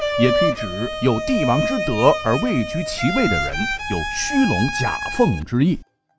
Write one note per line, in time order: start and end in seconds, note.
0.00 0.54 D5
0.55 2.97 D#5
2.97 3.51 F5
3.52 3.78 G5
3.78 5.41 G#5